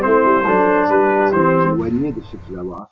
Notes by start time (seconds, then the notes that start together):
0.00 A3 C4 E4 C5
0.24 G3
0.45 F#3 D4 A4
0.88 G3 G4 B4
1.31 E3 C4 C5